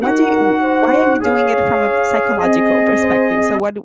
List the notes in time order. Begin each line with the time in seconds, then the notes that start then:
0.00 D#4 F#4 A#4 F#5
0.61 C5
1.20 C#4 G#4 C#5 F5
2.40 C4 D#5
3.01 C5
3.34 D#5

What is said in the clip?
what do you why are you doing it from a psychological perspective? So what